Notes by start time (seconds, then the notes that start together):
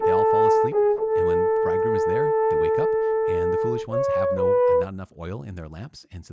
0.00 A4
0.72 G#4
0.98 A4
3.89 C#5
4.37 B4